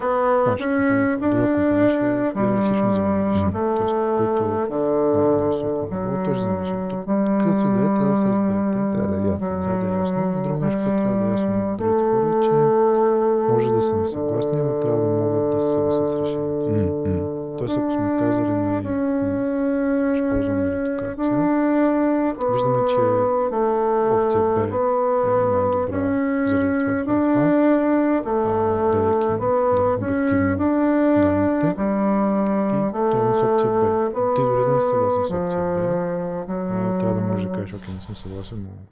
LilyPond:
\new Staff \with { instrumentName = "bassoon" } { \time 4/4 \tempo 4 = 51 b8 cis'8 d'4 g4 a4 | d4 fis4 g2 | fis4 g4 a2 | d2. d'4 |
cis'2 d'4 b4 | a4 b4 cis'4 d'4 | a4 b8 cis'8 d'4 g4 | a4 b4 f4 fis4 | }